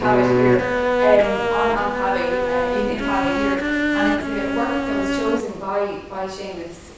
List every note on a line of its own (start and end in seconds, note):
0.00 0.59 B2
0.59 1.19 B3
1.22 1.78 A#3
1.78 2.98 B3
2.99 3.59 C#4
3.60 4.20 D4
4.21 5.40 C#4